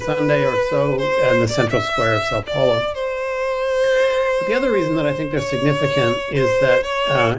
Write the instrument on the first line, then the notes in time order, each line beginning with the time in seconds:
violin
0.00 B4
0.98 C5
1.48 D5
1.69 E5
2.46 D5
2.94 C5
5.37 C#5
6.35 C5
6.83 C#5